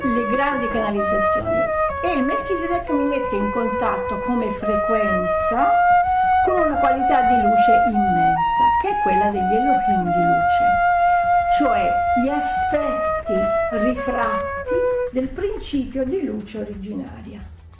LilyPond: \new Staff \with { instrumentName = "flute" } { \time 4/4 \tempo 4 = 127 cis''2 dis''4 e''8 dis''8 | cis''2 b'2~ | b'4.~ b'16 dis''2 f''16~ | f''8. fis''4 dis''8 f''8 fis''4 f''16~ |
f''8. fis''4 ais''4 gis''4 fis''16~ | fis''4~ fis''16 f''2~ f''8.~ | f''2 fis''4 dis''4 | e''4 dis''8 cis''4. b'4 | }